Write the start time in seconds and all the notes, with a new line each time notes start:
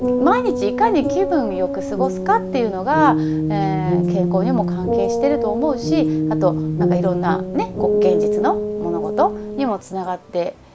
0.00 B3
1.01 C#4
1.95 F#3
2.92 D#3
3.86 F3
4.87 A#3
5.82 D#3
6.77 F3
7.25 F#3
7.76 G#3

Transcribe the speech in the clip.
毎日いかに気分よく過ごすかっていうのが、えー、健康にも関係してると思うしあとなんかいろんなねこう現実の物事にもつながって